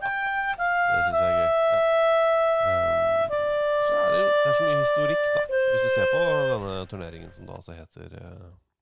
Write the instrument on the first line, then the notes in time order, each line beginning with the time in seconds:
clarinet
0.00 G5
0.58 F5
1.11 E5
3.28 D5
5.48 C5